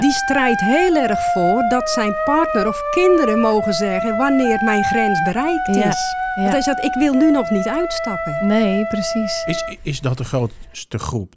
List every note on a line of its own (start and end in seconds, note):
0.00 0.88 G5
0.90 1.78 F5
1.78 2.65 D#5
2.65 3.53 D5
3.55 4.43 E5
4.43 5.31 G5
5.33 7.09 F#5
7.10 9.75 E5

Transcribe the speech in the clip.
die strijdt heel erg voor dat zijn partner of kinderen mogen zeggen wanneer mijn grens bereikt Ja. is. Ja. Want hij zegt, ik wil nu nog niet uitstappen. Nee, precies. Is, is dat de grootste groep?